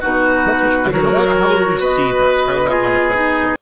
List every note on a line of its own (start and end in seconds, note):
0.00 0.90 B2
0.00 0.88 D#4
0.00 0.90 F#4
0.00 0.91 B4
0.88 1.79 F#3
0.88 2.67 F#4
0.88 1.80 A#4
0.88 1.81 C#5
1.79 3.56 B3
1.79 2.69 B4
1.79 3.56 D#5
2.67 3.12 F4
2.67 3.56 G#4
3.12 3.56 D#4